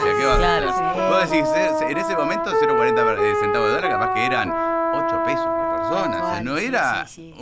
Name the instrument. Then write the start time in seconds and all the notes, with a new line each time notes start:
trombone
0.00 G#4
0.63 F#4
0.96 E4
1.28 D#4
1.91 E4
2.50 A4
3.16 G#4
3.82 F#4
4.46 E4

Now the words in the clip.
pagás, ¿Qué vas claro. a hacer? Sí. Vos decís, eh, en ese momento 0,40 centavos de dólar, capaz que eran 8 pesos por persona. O sea, no sí, era sí, sí.